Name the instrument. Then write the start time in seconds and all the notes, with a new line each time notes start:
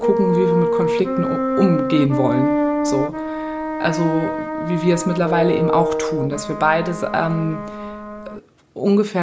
bassoon
0.00 A#3
1.02 C4
2.08 D4
3.11 D#4
5.22 D#3
6.30 G#3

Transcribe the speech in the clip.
gucken, wie wir mit Konflikten umgehen wollen. So. Also wie wir es mittlerweile eben auch tun, dass wir beides ähm, ungefähr